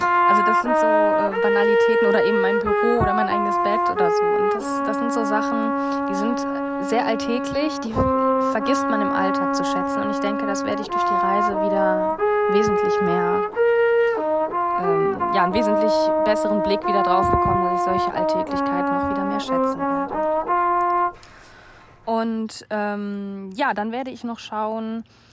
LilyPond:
\new Staff \with { instrumentName = "trombone" } { \time 4/4 \tempo 4 = 91 f'4 dis'4 ais'2 | gis'8 fis'8 f'4 gis'4 cis'4~ | cis'1 | c'4 cis'2.~ |
cis'8 f'4 dis'4 gis'4.~ | gis'8 ais'4 dis'8 f'8 g'8 f'8 dis'8~ | dis'4. f'2 dis'8 | cis'4. c'8 cis'8 dis'8 f'4 | }